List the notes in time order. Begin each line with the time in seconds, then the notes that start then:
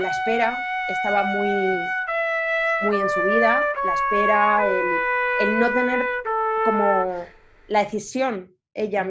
0.00 F#5
2.07 E5
2.91 D5
3.75 C#5
4.58 B4
6.25 A4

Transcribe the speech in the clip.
la espera estaba muy, muy en su vida, la espera, el, el no tener como la decisión ella Mm.